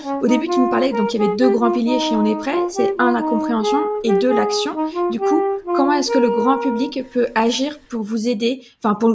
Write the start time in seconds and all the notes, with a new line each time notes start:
0.00 C#4
0.25 D#4
0.44 F4
0.90 A#4
1.16 G#4
1.37 G4
1.57 F4
1.83 D#4
2.48 F4
2.73 G4
2.94 F4
3.15 D#4
3.59 G#4
4.04 G4
4.25 G#4
4.71 D#4
4.92 F4
5.16 G4
5.62 F4
6.06 A#4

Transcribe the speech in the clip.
Au début, tu nous parlais donc il y avait deux grands piliers chez On est prêt, c'est un la compréhension et deux l'action. Du coup, comment est-ce que le grand public peut agir pour vous aider, enfin pour